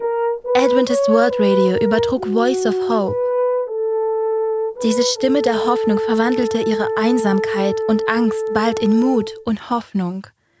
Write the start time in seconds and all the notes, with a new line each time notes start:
0.00 A#4
0.44 B4
0.86 C#5
1.29 B4
1.72 A#4
2.17 F#4
3.03 B4
3.67 A4
4.76 B4
5.15 A4